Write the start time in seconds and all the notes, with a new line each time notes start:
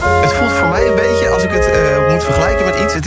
0.00 G#3 F4 C#5 F5
0.36 C#4
0.74 G3 A#4 D#5
1.50 G#3 G#4 C5
2.22 C#4 C#5 E5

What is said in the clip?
Het voelt voor mij een beetje, als ik het eh, moet vergelijken met iets... het